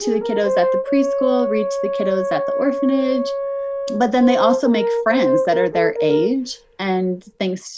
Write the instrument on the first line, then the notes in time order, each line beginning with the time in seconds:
horn
0.00 G#4
0.21 A#4
0.43 C5
0.84 C#5
4.18 C5
4.62 A#4
5.07 C5
5.49 A#4
5.73 A4
5.95 A#4